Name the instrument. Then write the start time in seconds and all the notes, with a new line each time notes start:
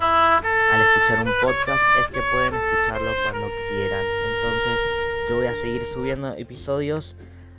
oboe
0.00 E4
0.43 A4
1.25 B4
1.46 C#5
1.66 D5
2.13 C#5
2.51 A4
2.93 C5
3.32 A#4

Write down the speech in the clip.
al escuchar un podcast es que pueden escucharlo cuando quieran. Entonces yo voy a seguir subiendo episodios,